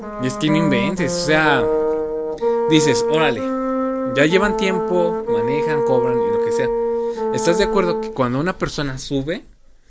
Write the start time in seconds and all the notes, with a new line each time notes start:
0.00 G#3
0.45 G3
0.96 F3
1.41 D#3
2.40 A#3
3.35 C4
4.28 A3
5.25 A#3
7.14 A3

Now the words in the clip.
Y es que no inventes, o sea, dices, órale, ya llevan tiempo, manejan, cobran y lo que sea. ¿Estás de acuerdo que cuando una persona sube,